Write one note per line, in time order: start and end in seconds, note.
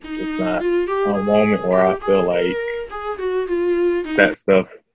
0.04 0.60 D#4
0.60 0.87 F4
0.87 1.13 G4
1.13 1.71 G#4
1.72 2.01 G4
2.01 2.30 G#4
2.31 2.88 A#4
2.90 3.18 G#4
3.18 3.47 F#4
3.47 4.04 F4
4.04 4.33 D#4